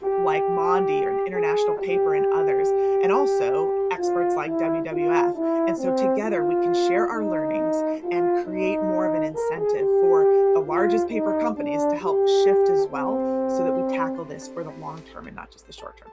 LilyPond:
\new Staff \with { instrumentName = "horn" } { \time 4/4 \tempo 4 = 135 g'2. gis'4 | g'1~ | g'4 f'4 e'4 f'4 | e'4 c'4 f'2 |
dis'2 f'4 dis'4~ | dis'4 ais'8 gis'8 g'2 | f'4 dis'4 d'4 g'4~ | g'4 c'2. | }